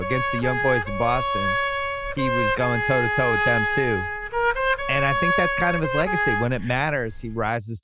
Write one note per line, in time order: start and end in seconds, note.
0.00 0.42 C#5
0.42 0.85 G#4
0.85 2.14 C#5
2.17 2.58 C5
2.58 4.30 G#4
4.32 4.53 A#4
4.55 4.76 C5
4.77 5.82 C#5
5.82 6.04 C5
6.05 6.48 G#4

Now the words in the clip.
Against the young boys in Boston, he was going toe to toe with them too. And I think that's kind of his legacy. When it matters, he rises